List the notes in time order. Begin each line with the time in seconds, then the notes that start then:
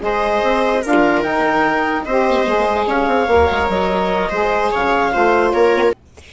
0.00 G#3 G#4 C5 D#5
0.43 C4
0.82 D4 F4 A#4 F5
1.22 D#4 G5
2.04 C4 G4 C5 D#5
2.46 G#3 G#4
2.86 C#4 C#5 F5
3.07 C4
3.27 A#3 A#4
3.50 G#3
3.68 F#3 D#5
4.30 G#3 G#4 C5
4.71 C#3 C#5 F5
5.12 A3 F4 C5
5.50 A#3 A#4 C#5